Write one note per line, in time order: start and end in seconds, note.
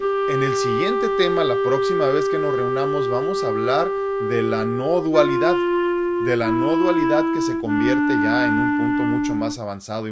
0.00 5.10 G4
5.11 6.39 F4
6.40 7.63 E4
7.63 9.55 D4